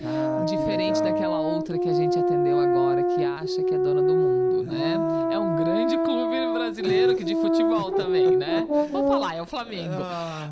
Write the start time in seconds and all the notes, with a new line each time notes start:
0.00 D#4
1.69 F4
3.41 F#4
4.66 E4
6.78 F#4
7.21 E4
7.85 F#4
7.92 G4
8.03 F#4
8.46 E4
8.68 D4
8.89 C#4